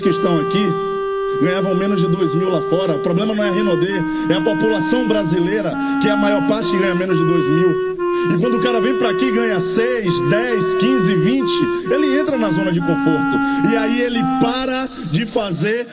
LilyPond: \new Staff \with { instrumentName = "clarinet" } { \time 4/4 \tempo 4 = 132 g'1~ | g'2.~ g'8 f'8~ | f'8 dis'2.~ dis'8~ | dis'8 cis'2 f'4 fis'8~ |
fis'4. f'4 fis'4.~ | fis'2 f'4 fis'4~ | fis'4 f'4 fis'4 dis'4 | cis'2. c'4 | }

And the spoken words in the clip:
que estão aqui ganhavam menos de 2 mil lá fora. O problema não é a Rinodê, é a população brasileira, que é a maior parte que ganha menos de 2 mil. E quando o cara vem para aqui ganha 6, 10, 15, 20, ele entra na zona de conforto. E aí ele para de fazer